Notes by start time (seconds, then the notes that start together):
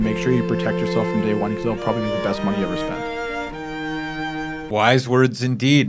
0.00 F3 F4 A4 C5
1.72 A#3 D5
1.79 A#4
2.05 G#3
2.34 G3 D#4 D#5
2.66 D#3
2.92 A#3 F5
3.27 D4
3.51 D#3 D#4 G5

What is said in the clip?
Make sure you protect yourself from day one because it'll probably be the best money you ever spent. Wise words indeed.